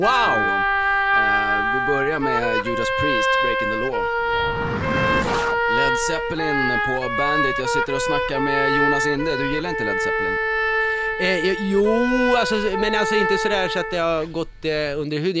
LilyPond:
\new Staff \with { instrumentName = "oboe" } { \time 4/4 \tempo 4 = 137 g'1~ | g'4 a'8 b'8 c''2~ | c''4 ais'2 c''4 | ais'2~ ais'8 gis'4. |
cis''4. ais'8 b'4 a'4~ | a'4 b'4 a'2~ | a'2. b'4~ | b'4 a'2. | }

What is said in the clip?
Wow! Eh, vi börjar med Judas Priest, Breaking the Law. Led Zeppelin på Bandit. Jag sitter och snackar med Jonas Inde. Du gillar inte Led Zeppelin? Eh, jo, alltså, men alltså inte sådär så att det har gått eh, under huden.